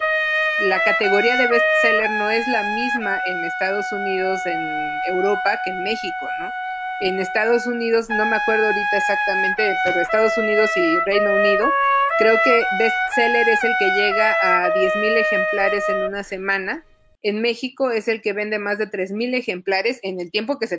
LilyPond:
\new Staff \with { instrumentName = "trumpet" } { \time 4/4 \tempo 4 = 119 dis''4. e''8 fis''4 dis''4 | gis''2 fis''2~ | fis''1~ | fis''1 |
gis''2. fis''4 | e''2 dis''4 cis''4 | e''4 fis''4 gis''4 fis''4 | e''4 dis''2. | }